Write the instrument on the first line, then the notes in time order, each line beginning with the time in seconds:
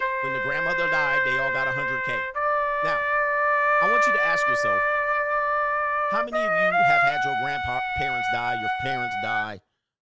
trumpet
0.00 C5
2.34 D5
6.32 D#5
6.71 F5
7.10 F#5